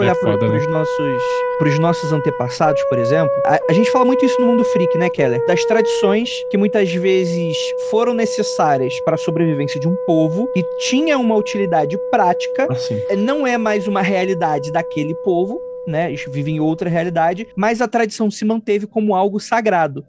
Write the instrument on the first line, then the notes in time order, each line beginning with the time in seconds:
horn
0.02 B4
2.61 C#5
3.60 B4
5.17 A#4
6.21 B4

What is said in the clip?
olhar pro, foda, né? pros nossos pros nossos antepassados, por exemplo, a, a gente fala muito isso no mundo freak, né, Keller? Das tradições que muitas vezes foram necessárias para a sobrevivência de um povo e tinha uma utilidade prática, Assim. não é mais uma realidade daquele povo, né? Vivem em outra realidade, mas a tradição se manteve como algo sagrado.